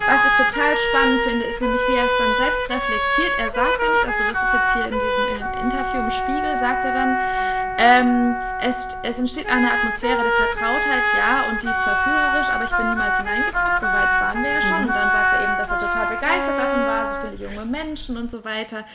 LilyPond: \new Staff \with { instrumentName = "oboe" } { \time 4/4 \tempo 4 = 111 gis'4 ais'2 b'4~ | b'4 cis''4. b'8 ais'8 gis'8 | fis'4 b'4 fis'2~ | fis'1~ |
fis'4. gis'4 ais'4 gis'8~ | gis'4. fis'2 f'8 | fis'8 gis'8 f'8 fis'4 gis'4 fis'8~ | fis'4 f'4 cis'2 | }